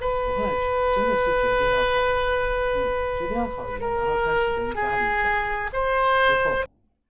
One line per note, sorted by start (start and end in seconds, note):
0.00 3.80 B4
3.80 4.74 A#4
4.74 5.70 G#4
5.73 6.66 C5